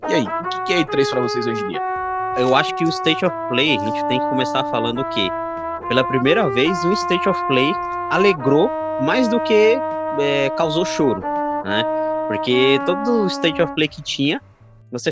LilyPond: \new Staff \with { instrumentName = "trombone" } { \time 4/4 \tempo 4 = 139 dis'8 e'8 fis'4 gis'2 | fis'2.~ fis'8 e'8~ | e'8 d'2. e'8~ | e'4. f'4 g'4 f'8~ |
f'2.~ f'8 dis'8~ | dis'1~ | dis'2 d'4 dis'4~ | dis'4 cis'2. | }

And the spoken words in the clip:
E aí, o que é E3 para vocês hoje em dia? Eu acho que o State of Play, a gente tem que começar falando o quê? Pela primeira vez, o State of Play alegrou mais do que é, causou choro, né? Porque todo State of Play que tinha, você